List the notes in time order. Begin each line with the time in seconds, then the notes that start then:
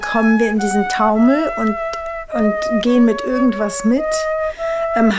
0.00 G#5
0.56 F#5
1.13 E5
2.27 D#5
2.85 C#5
3.95 D#5
4.57 E5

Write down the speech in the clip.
kommen wir in diesen Taumel und, und gehen mit irgendwas mit, ähm,